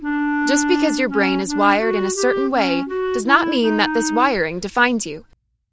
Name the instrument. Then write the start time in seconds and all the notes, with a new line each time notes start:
clarinet
0.00 D4
1.07 C#4
1.46 D4
1.78 F#4
2.14 G4
2.51 C#4
2.87 F#4
3.23 E4
3.59 D#4